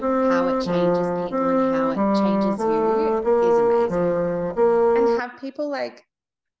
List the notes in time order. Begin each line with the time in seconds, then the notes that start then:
0.00 C4
0.65 F3
1.30 C4
1.95 G3
2.57 A3
3.23 A#3
3.89 F3
4.55 A#3